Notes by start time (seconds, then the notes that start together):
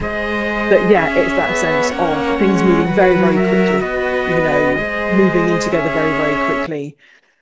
0.00 G#3 G#4 C5 D#5
0.94 C#4 C#5 E5
1.44 B3
1.89 A#3 C#4 F#5
2.38 G#3
2.85 F#3 F#4 B4
3.34 A#4 E5
3.80 B3 B4 D#5
4.76 G#3 G#4 C5
5.71 C#4 C#5 E5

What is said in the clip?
but yeah, it's that sense of things moving very, very quickly, you know, moving in together very, very quickly.